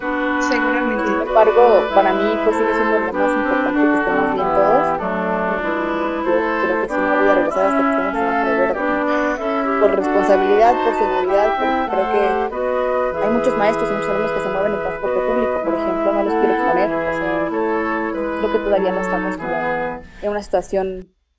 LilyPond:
<<
  \new Staff \with { instrumentName = "flute" } { \time 4/4 \tempo 4 = 96 b'4. cis''8 d''4 e''4 | c''4 b'4 a'4 g'4 | a'4 b'4 c''4 d''4 | e''4 f''8 e''8 d''4 e''4 |
fis''4 a''4 g''4 fis''4 | dis''4 e''2. | dis''4 e''4 fis''4 e''8 d''8 | cis''4 b'4 cis''4 b'4 | }
  \new Staff \with { instrumentName = "oboe" } { \time 4/4 fis'2 b'2 | a'4 g'4 fis'4 e'4 | d'2 a'4 g'4 | e'4 a'4 g'8 fis'8 e'4 |
a'8 b'8 c''8 b'8 e''4 c''4 | b'1~ | b'2 a'4 gis'4 | a'4 b'4 a'4 gis'4 | }
  \new Staff \with { instrumentName = "clarinet" } { \time 4/4 d'4. e'8 fis'4 e'4~ | e'4 d'4. c'8 b4 | a4 e'2 d'4 | cis'2 d'4 a'8 g'8 |
fis'2 g'8 e'8 a'8 g'8 | fis'4 gis'2. | fis'4 e'2.~ | e'2~ e'8 dis'8 b4 | }
  \new Staff \with { instrumentName = "bassoon" } { \time 4/4 b2~ b8 a8 gis4 | a4 b8 c'8 d'8 d8 e4 | fis4 gis4 a4 b4 | cis'4 a4 b4 cis'4 |
d'4 dis'4 e'8 c'8 a4 | b4 e2. | b4 gis4 a8 b8 e4 | a4 gis4 fis4 e4 | }
>>